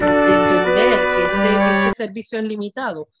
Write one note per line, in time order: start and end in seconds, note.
0.00 0.63 D4
0.00 1.29 F#4
0.00 0.65 A4
0.00 1.93 D5
0.63 1.28 B3
0.63 1.59 B4
1.29 1.93 G3
1.29 1.93 G4
1.59 1.91 C#5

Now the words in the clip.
entender que este, este servicio es limitado.